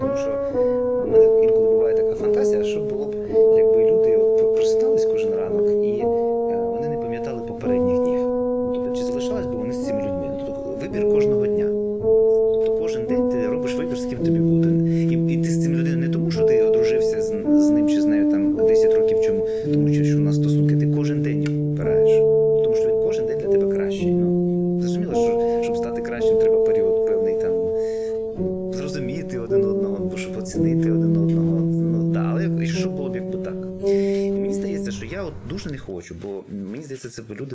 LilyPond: \new Staff \with { instrumentName = "tuba" } { \time 4/4 \tempo 4 = 55 cis'8 b8 a4 gis4 a4~ | a4 gis8 ais4. b4~ | b4 cis'4 gis4 a4 | b4 e2 a4 |
d'4 a4 d2 | a4. g8 f4 ais4 | a2 fis4 g8 fis8 | e2 fis4 g4 | }